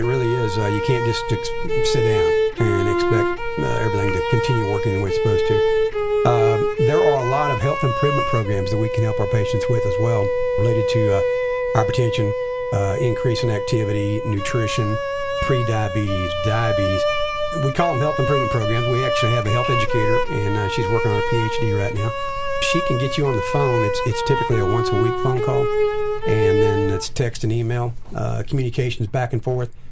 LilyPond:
\new Staff \with { instrumentName = "violin" } { \time 4/4 \tempo 4 = 71 ais'2 a'4 f'4 | ais'2 a'4 gis'4 | a'8 b'8 cis''4 b'2~ | b'1~ |
b'4 cis''2 d''4~ | d''4 cis''4 d''4 cis''8 b'8 | ais'2 cis''4. b'8~ | b'8 ais'8 fis'4 gis'4 a'4 | }